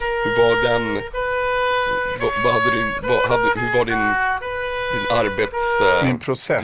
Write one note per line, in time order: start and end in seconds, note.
0.00 1.10 A#4
1.13 2.19 B4
2.19 3.01 C#5
3.02 3.29 B4
3.29 3.55 A#4
3.55 3.83 G#4
3.89 4.40 F#4
4.40 5.50 B4
5.52 6.05 A#4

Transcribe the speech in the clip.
hur var den, vad, vad hade din, vad hade, hur var din, din arbets... eh, Min process.